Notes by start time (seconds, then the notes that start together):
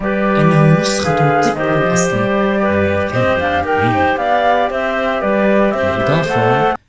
0.00 G3 G4 B4 D5
1.03 D3 G#4 F5
1.54 D#3 G4 C5 D#5
1.82 F3
2.10 G3 D5
2.62 B4
3.11 C4 C5 D#5
3.39 D4 F5
3.63 D#4 A#4 G5
3.93 C5
4.17 B3 D5 F5
4.69 C4 C5 E5
5.21 G3 B4 D5
5.71 C4 C5 E5
6.02 B3
6.23 A3 A4 F#5